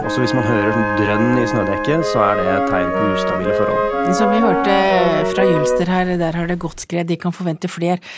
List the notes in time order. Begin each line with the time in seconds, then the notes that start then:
0.00 G#3 D#4 C5 G#5
1.97 G#4 D#5
2.43 C#4 C#5 F5
2.70 D#5
2.90 F#3 A#4
3.40 G#3 G#4 C5
3.89 C#4 C#5 F5
4.16 B3
4.36 A#3 C#4 F#5
4.61 G#3
4.84 F#3 F#4 B4 E5
5.15 A#4
5.34 B3 B4 D#5